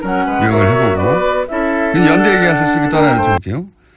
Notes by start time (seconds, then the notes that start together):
0.00 F#3 C#4 A#4 F#5
0.26 G#3 B4
0.48 A#3 F#4 C#5 E5
0.96 B3 B4 D5
1.47 C#4 E4 A4 E5
1.93 D4 F#5
2.91 A#3 A#4 G5
3.16 A3 C5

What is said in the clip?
유형을 해보고. 연대 얘기하셨으니까 또 하나 여쭤볼게요.